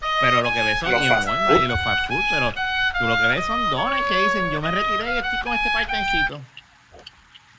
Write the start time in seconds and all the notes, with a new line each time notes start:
0.02 D#5
0.43 G#5
0.84 F#5
1.26 E5
1.68 F#5
2.09 G#5
2.56 F#5
2.93 F5
3.36 D#5
3.76 C#5
4.62 D#5
5.05 F5
5.22 F#5
5.45 G#5
5.88 G5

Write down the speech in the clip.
Pero lo que ves son Los y en fast Walmart food. y los fast food, pero tú lo que ves son dones que dicen, yo me retiré y estoy con este part-timecito.